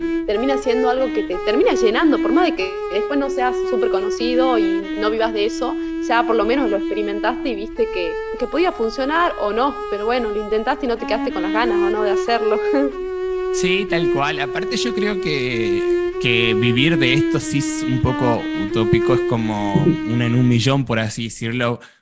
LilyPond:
\new Staff \with { instrumentName = "viola" } { \time 4/4 \tempo 4 = 93 e'8 gis'8 a'8 dis'8 gis'8 fis'8 e'4 | gis'4 fis'4. e'4 dis'8 | e'1 | a'4 gis'2.~ |
gis'4 cis'8 dis'8 f'8 fis'8 gis'4 | fis'4. f'8 fis'2 | f'4 fis'4 e'4 dis'4 | d'8 dis'8 f'4 dis'2 | }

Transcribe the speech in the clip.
termina siendo algo que te termina llenando, por más de que después no seas súper conocido y no vivas de eso, ya por lo menos lo experimentaste y viste que, que podía funcionar o no, pero bueno, lo intentaste y no te quedaste con las ganas o no de hacerlo. Sí, tal cual. Aparte yo creo que, que vivir de esto sí es un poco utópico, es como una en un millón, por así decirlo,